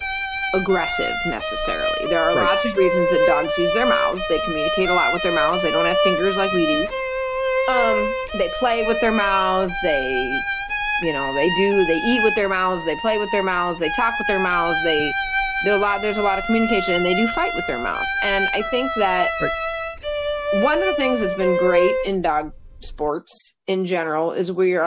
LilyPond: \new Staff \with { instrumentName = "violin" } { \time 4/4 \tempo 4 = 87 g''4 f''4 dis''4 d''4 | c''4 d''4 dis''4 f''8 dis''8 | d''4 dis''4 c''2 | dis''2 g''4. gis''8 |
ais''4 gis''4 ais''2 | gis''4 g''2 f''4~ | f''2 g''4 e''4~ | e''4 d''2 c''4 | }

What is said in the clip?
aggressive necessarily. There are Right. lots of reasons that dogs use their mouths. They communicate a lot with their mouths. They don't have fingers like we do. Um, they play with their mouths. They you know they do they eat with their mouths they play with their mouths they talk with their mouths they there a lot there's a lot of communication and they do fight with their mouth and i think that Right. One of the things that's been great in dog sports in general is we are